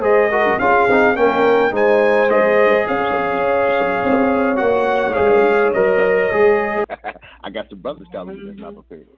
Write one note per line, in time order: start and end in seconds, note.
0.00 0.57 G#3
0.00 0.29 G#4
0.00 0.29 C5
0.00 0.59 D#5
0.30 0.59 F#4
0.30 0.59 A#4
0.59 0.87 C#4
0.59 0.89 F4
0.59 1.17 G#4
0.59 1.16 F5
0.89 1.15 C4
0.89 1.15 D#4
1.15 1.71 A#3
1.15 1.71 C#4
1.15 1.72 A#4
1.15 1.73 G5
1.71 2.85 G#3
1.71 2.28 D#4
1.71 2.87 C5
1.71 2.29 G#5
2.29 4.55 G#4
2.29 2.87 D#5
2.87 4.03 C#4
2.87 6.84 C#5
2.87 4.57 F5
4.03 4.60 C4
4.55 5.17 A#3
4.55 5.12 F#4
4.55 5.13 F#5
5.13 5.73 G#3
5.13 5.72 G#4
5.13 5.70 F5
5.73 6.30 F#3
5.73 6.32 A#4
5.73 6.84 D#5
6.32 6.84 G#3
6.32 6.84 G#4